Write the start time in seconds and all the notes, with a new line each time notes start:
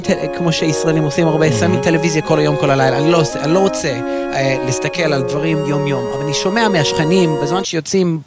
0.00 C#3 F4 C#5 G#5
0.56 D#3 F#4
1.11 F3 G#4
1.64 F#3
2.18 G#3 F#4 C5
2.76 A#3 F4 C#5
3.26 C4 D#4 D#5
3.82 C#4 F4 C#5
4.38 D#4 F#4
4.94 F3 G#4
5.45 F#3 A#5
6.02 G#3
6.57 A#3 F#4
7.10 F4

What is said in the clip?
טל, כמו שישראלים עושים הרבה, שמים טלוויזיה כל היום, כל הלילה, אני לא, אני לא רוצה אה, להסתכל על דברים יום-יום, אבל אני שומע מהשכנים, בזמן שיוצאים